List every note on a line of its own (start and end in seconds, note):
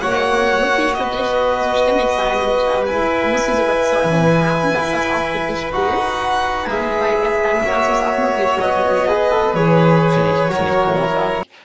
0.00 0.98 A#3
0.00 2.87 F#4
0.00 0.97 C#5
0.00 0.93 F#5
0.93 2.87 B3
0.93 7.65 B4
0.93 2.84 D#5
2.86 4.03 E4
2.86 5.72 E4
2.86 5.72 G#5
4.03 4.75 E3
4.78 5.72 E4
5.72 6.66 D#4
5.72 6.67 F#4
5.72 6.69 F#5
6.66 7.61 G#3
6.66 7.63 G#4
6.66 8.60 E5
7.62 8.57 A#3
7.62 9.07 F#4
7.62 9.07 C#5
8.60 9.54 B3
8.60 9.54 D#5
9.07 9.30 G#4
9.07 10.50 B4
9.30 9.54 A4
9.54 10.48 E3
9.54 10.49 G#4
9.54 11.43 C#5
10.48 11.43 F#3
10.48 10.96 F#4
10.48 11.43 A#4
10.96 11.43 E4